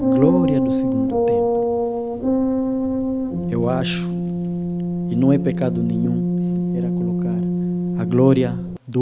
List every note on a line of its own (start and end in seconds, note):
0.00 1.09 C4
1.10 2.19 A#3
2.22 3.31 C4
3.31 8.76 F3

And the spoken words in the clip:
Glória do Segundo Templo. Eu acho e não é pecado nenhum, era colocar a glória do